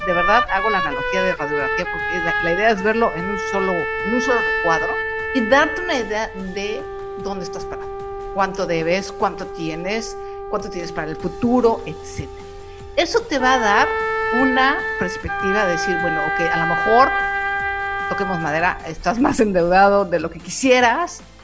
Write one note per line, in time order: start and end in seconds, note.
0.00 0.46 D5
0.47 0.89 C#5
0.89 1.36 B4
1.38 1.83 A4
1.83 2.75 G#4
2.76 6.45 A4
6.45 13.37 G4
13.38 15.23 A4
15.27 18.96 G4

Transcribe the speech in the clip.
De verdad hago la analogía de radiografía porque la, la idea es verlo en un solo, en un solo cuadro y darte una idea de dónde estás parado, cuánto debes, cuánto tienes, cuánto tienes para el futuro, etc. Eso te va a dar una perspectiva de decir, bueno, ok, a lo mejor toquemos madera, estás más endeudado de lo que quisieras,